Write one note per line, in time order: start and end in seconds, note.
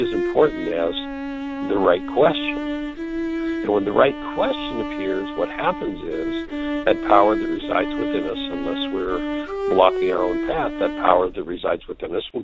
0.00 0.37 F4
0.38 0.74 D#4
0.74 2.21 C#4
2.21 2.95 D4
2.96 3.69 E4
3.69 6.09 D4
6.10 6.47 E4
6.49 6.85 D4
6.85 7.59 E4
7.61 8.32 D4
8.32 9.06 C#4
9.09 9.46 D4
9.46 9.81 G4
9.81 10.16 F#4
10.16 10.54 E4
10.56 11.30 D4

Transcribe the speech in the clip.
as important as the right question. And when the right question appears, what happens is that power that resides within us, unless we're blocking our own path, that power that resides within us will